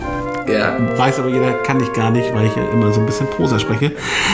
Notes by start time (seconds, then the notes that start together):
0.00 D4 F4 B4 G5
0.25 F5
0.43 C4 G4 C5 E5
0.86 A#3
1.30 A3 F4 F5
1.71 A#3 A#4 C#5
1.92 G#3
2.13 G3 D#4 D#5
2.35 C#5
2.54 G#3 G#4 C5
2.98 C#5
3.19 C5
3.38 D#3 G4 A#4
3.63 C#4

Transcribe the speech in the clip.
Ja. weiß aber jeder, kann ich gar nicht, weil ich ja immer so ein bisschen Prosa spreche.